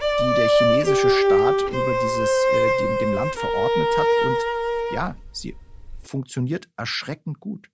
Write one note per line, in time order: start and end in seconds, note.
0.00 0.84 D5
0.84 1.69 G4
1.72 3.35 C5
3.35 5.04 A#4